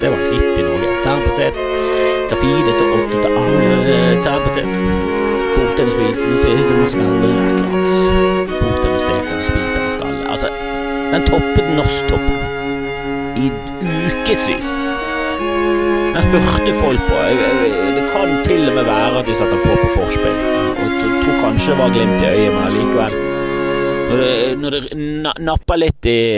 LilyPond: <<
  \new Staff \with { instrumentName = "violin" } { \time 4/4 \tempo 4 = 78 cis''2 dis''4 cis''4 | c''4 cis''4 ais'2 | gis'4 fis'4 cis''4 dis''4 | fis''4 f''2.~ |
f''2 gis''4 fis''4 | gis''2 fis''4 f''4 | dis''4 cis''4 dis''4 f''4 | dis''2 cis''2 | }
  \new Staff \with { instrumentName = "violin" } { \time 4/4 gis'4 ais'4 c''4 ais'4 | gis'2 fis'2 | f'4 cis'4 ais'4 fis'4 | gis'1~ |
gis'2. cis''4~ | cis''4 c''4 ais'4 gis'4~ | gis'4 ais'4 gis'8 fis'8 f'4 | ais'4 gis'8 fis'8 f'2 | }
  \new Staff \with { instrumentName = "viola" } { \time 4/4 f'2 fis'4 f'4 | dis'4 cis'2.~ | cis'8 b8 ais4 fis'4 dis'4~ | dis'4 cis'2.~ |
cis'2 dis'4 cis'8 dis'8 | f'4 dis'4 cis'2 | dis'4 f'4 dis'4 cis'4~ | cis'4 c'4 gis2 | }
  \new Staff \with { instrumentName = "cello" } { \time 4/4 cis'4 ais4 a4 ais8 gis8~ | gis8 fis8 f8 cis8 fis8 gis8 ais8 b8 | cis'8 cis8 fis2 b4 | c'4 cis'2 cis4~ |
cis2 c'4 ais4 | gis4 fis8 gis8 ais8 c'8 cis'4 | c'4 ais4 c'4 cis'4 | fis4 gis4 cis2 | }
>>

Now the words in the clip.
Det var en hit i Norge. Ta en potet. Ta fire til åtte til alle. Ta en potet. Kok den og spis den og fys den med skalle. Et eller annet. Kok den og stek den og spis den med skalle. Altså, den toppet Norsktoppen i ukevis. Den hørte folk på. Det kan til og med være at de satte på på forspill, og jeg tror kanskje det var glimt i øyet, men allikevel. Når det, når det napper litt i,